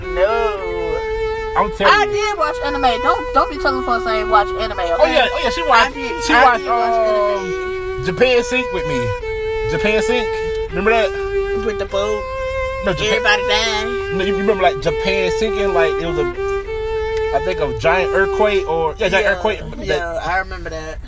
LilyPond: \new Staff \with { instrumentName = "violin" } { \time 4/4 \tempo 4 = 101 fis'8 gis'8 a'2 gis'4 | b'2 fis'2 | b'2 ais'4 fis'4~ | fis'2 b'4. a'8~ |
a'2 g'2 | c''2 b'4 g'4~ | g'4 a'4 g'4 f'8 g'8 | a'2 g'2 | }